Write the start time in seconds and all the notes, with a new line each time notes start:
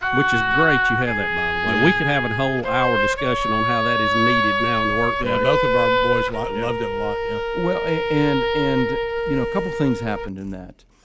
0.00 F#4
1.05 G#4
2.64 C5
3.16 C#5
5.25 B4
6.33 A#4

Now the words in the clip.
Which is great you have that, by the way. Yeah. We could have a whole hour discussion on how that is needed now in the workplace. Yeah, both of our boys lo- loved it a lot. Yeah. Well, and and you know, a couple things happened in that.